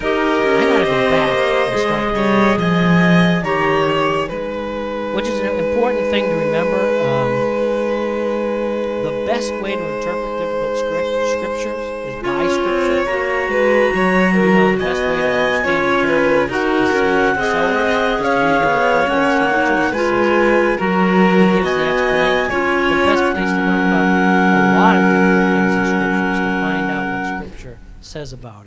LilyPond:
<<
  \new Staff \with { instrumentName = "clarinet" } { \time 4/4 \tempo 4 = 70 dis''2. gis''4 | ais''8 gis''2.~ gis''8~ | gis''1~ | gis''2.~ gis''16 ais''8.~ |
ais''4~ ais''16 gis''2 fis''8.~ | fis''4~ fis''16 f''4 fis''4 gis''8.~ | gis''16 ais''4 gis''4.~ gis''16 fis''4~ | fis''1 | }
  \new Staff \with { instrumentName = "violin" } { \time 4/4 ais'4 c''4. cis''8 dis''4 | cis''4 b'2.~ | b'2.~ b'16 c''8.~ | c''2~ c''16 cis''4. b'16~ |
b'16 cis''8 ais'8 dis''4 cis''8 b'8 ais'8.~ | ais'16 dis''4 cis''2 b'8.~ | b'16 ais'4 dis''4 cis''4 ais'8.~ | ais'1 | }
  \new Staff \with { instrumentName = "clarinet" } { \time 4/4 g'2 gis'2 | g'4 dis'2.~ | dis'1~ | dis'2~ dis'16 f'4 fis'8.~ |
fis'2~ fis'16 f'4 fis'8.~ | fis'16 gis'2 cis'8 dis'8 f'8.~ | f'16 fis'2 f'4 cis'8.~ | cis'1 | }
  \new Staff \with { instrumentName = "cello" } { \time 4/4 dis'8 cis'8 c'8 ais8 gis8 g8 f4 | dis4 gis2.~ | gis1~ | gis2~ gis16 cis'8 c'8 ais8 gis16~ |
gis16 fis4 b4 cis'4 dis'8 cis'16~ | cis'16 c'4 cis'8 b8 ais4 gis8.~ | gis16 fis4 b4 cis'4 fis8.~ | fis1 | }
>>